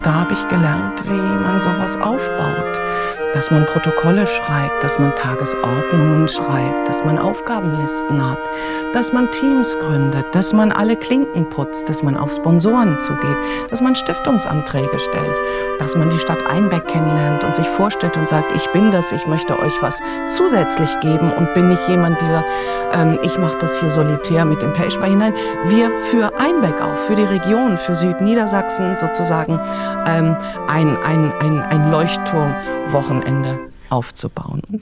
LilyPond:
<<
  \new Staff \with { instrumentName = "flute" } { \time 4/4 \tempo 4 = 57 ais'4 dis''4 f''4 g''4 | f''4 dis''4 f''4 g''4~ | g''1~ | g''2 d''4 dis''4 |
f''4 g''4 a''4. g''8 | f''4 g''8 f''8 e''4 d''4 | c''4 d''4 e''4 f''4 | e''4 d''2 c''4 | }
  \new Staff \with { instrumentName = "oboe" } { \time 4/4 f'4 ais'4 c''8 d''8 dis''4 | d''4 c''4 ais'2~ | ais'1 | d''4 dis''4 d''4 c''4 |
b'4 c''4. d''8 e''4 | d''2 c''4 b'4 | a'4 g'2 a'4 | e'4 a'4 g'2 | }
  \new Staff \with { instrumentName = "clarinet" } { \time 4/4 d'4 dis'4 gis'4 ais'4~ | ais'8 gis'8 g'4 f'4 dis'4~ | dis'1 | d'4 c'4 g'2 |
f'4 g'4 f'4 e'4 | a'4 g'2~ g'8 f'8 | e'4 d'4 c'2~ | c'2 b4 e'4 | }
  \new Staff \with { instrumentName = "bassoon" } { \time 4/4 gis4 g4 f4 dis4 | ais4 c'4 d'4 dis'4~ | dis'4 dis2 dis'8 d'8 | c'8 b8 c'4 b4 c'4 |
d'4 e'4 f'4 cis'4 | d'8 c'8 b4 c'4 g4 | a4 b4 c'4 a4 | g4 f4 g4 c4 | }
>>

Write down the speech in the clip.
da habe ich gelernt, wie man sowas aufbaut. Dass man Protokolle schreibt, dass man Tagesordnungen schreibt, dass man Aufgabenlisten hat, dass man Teams gründet, dass man alle Klinken putzt, dass man auf Sponsoren zugeht, dass man Stiftungsanträge stellt, dass man die Stadt Einbeck kennenlernt und sich vorstellt und sagt, ich bin das, ich möchte euch was zusätzlich geben und bin nicht jemand, der sagt, ähm, ich mache das hier solitär mit dem PSP hinein. Wir für Einbeck auch, für die Region, für Südniedersachsen sozusagen ähm, ein, ein, ein, ein Leuchtturmwochenende aufzubauen. Und